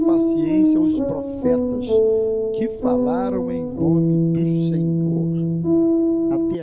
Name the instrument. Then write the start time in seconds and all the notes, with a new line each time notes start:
tuba
0.00 E4
0.46 D#4
0.97 C#4
1.42 B3
1.87 A3
2.82 B3
3.77 E3
5.63 E4